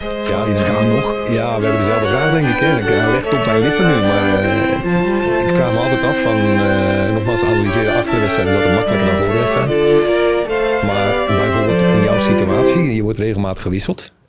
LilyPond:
<<
  \new Staff \with { instrumentName = "violin" } { \time 4/4 \tempo 4 = 149 dis''1 | e''4 fis''4 g''4 fis''4 | e''4 fis''4 g''2 | a''2 g''2~ |
g''2 a''4 g''4 | a''8 g''8 f''4 e''2 | d''2 f''2 | e''4 d''2 c''4 | }
  \new Staff \with { instrumentName = "violin" } { \time 4/4 c''1 | cis''2 b'4 a'8 b'8 | cis''4 d''2 c''4~ | c''1~ |
c''2. cis''8 d''8 | e''4 d''2 cis''4 | a'4 ais'4 c''4 d''4~ | d''8 c''4. b'4 g'4 | }
  \new Staff \with { instrumentName = "viola" } { \time 4/4 gis'1~ | gis'4 fis'8 e'8 d'8 e'8 fis'8 g'8 | a'2 d'4 e'4 | f'2 e'2~ |
e'2 f'4 g'8 f'8 | e'8 a'4. ais'4 a'8 g'8 | f'2 a'4 g'4~ | g'4 a'4 g'8 f'8 e'4 | }
  \new Staff \with { instrumentName = "cello" } { \time 4/4 gis1 | cis'8 b8 ais4 b8 cis'8 d'4 | a4 d'8 c'8 b4 c'4 | f8 g8 a8 f8 c'2~ |
c'2 f'4 e'8 d'8 | cis'4 d'4 g4 a4 | d4 ais4 a4 b4 | c'4 f4 g4 c4 | }
>>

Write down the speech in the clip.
Ja, in het gaan nog. Ja, we hebben dezelfde vraag, denk ik. Hè. Hij legt op mijn lippen nu, maar uh, ik, vraag me altijd af van, uh, nogmaals, analyseren achter de wedstrijd is altijd makkelijker dan voor de wedstrijd. Maar bijvoorbeeld in jouw situatie, je wordt regelmatig gewisseld.